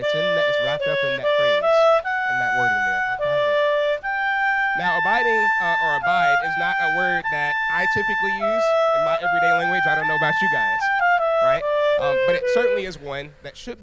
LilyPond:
\new Staff \with { instrumentName = "clarinet" } { \time 4/4 \tempo 4 = 150 d''2 cis''4 d''4 | e''4 fis''2. | d''2 g''2 | a''2. f''4 |
g''2 a''2~ | a''4 e''2 f''4 | g''4 a''2 g''8 f''8 | e''4 d''4 c''4 b'4 | }